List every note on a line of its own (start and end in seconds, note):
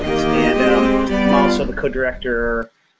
0.00 0.54 D#3
0.00 0.57 A#3
0.00 1.34 G4
0.00 1.06 D#5
0.54 1.07 G#3
0.54 1.10 C4
1.08 1.61 G3
1.08 1.63 B3
1.08 1.63 D5
1.34 1.61 F4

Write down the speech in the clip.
and um, I'm also the co-director